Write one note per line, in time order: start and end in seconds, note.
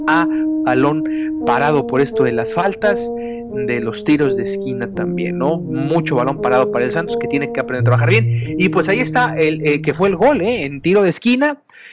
0.00 1.41 D#4
1.41 2.11 A#3
2.11 2.82 A3
2.82 3.49 A#3
3.49 4.20 G#3
4.23 4.93 G3
4.94 5.64 F3
5.64 6.35 D#3
6.36 7.07 G#3
7.07 7.77 A#3
7.77 8.44 A#2
8.44 9.86 D#3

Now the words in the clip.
a balón parado por esto de las faltas, de los tiros de esquina también, ¿no? Mucho balón parado para el Santos que tiene que aprender a trabajar bien. Y pues ahí está el eh, que fue el gol, ¿eh? En tiro de esquina,